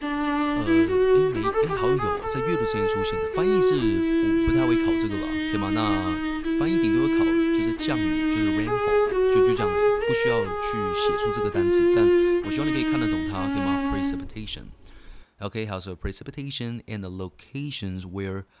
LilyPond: \new Staff \with { instrumentName = "viola" } { \time 4/4 \tempo 4 = 135 d'4. e'8 fis'4 e'16 g'16 a'16 g'16 | fis'8 gis'8 a'2~ a'8 fis'8~ | fis'8 e'2. dis'8~ | dis'2~ dis'8 e'4.~ |
e'4. dis'2 gis'8~ | gis'8 fis'4 gis'4 ais'4 gis'8~ | gis'2 f'2 | dis'2 cis'2 | }